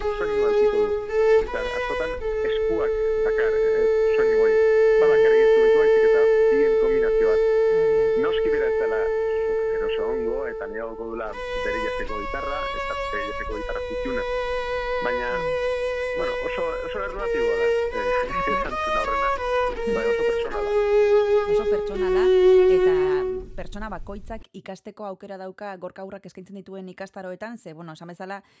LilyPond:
\new Staff \with { instrumentName = "viola" } { \time 4/4 \tempo 4 = 82 gis'4. a'8 b'4 a'4~ | a'1~ | a'1~ | a'2.~ a'8 b'8~ |
b'8 cis''2 b'4.~ | b'2.~ b'8 ais'8~ | ais'8 b'8 cis''8 dis''8 cis''8 b'8 ais'4 | gis'2 fis'2 | }